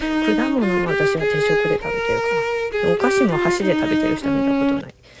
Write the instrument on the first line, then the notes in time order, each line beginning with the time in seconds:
violin
0.00 D#4
0.61 F4
0.87 G4
1.19 G#4
1.81 A#4
2.72 G#4
2.99 G4
3.30 F4
3.61 D#4
4.22 C#4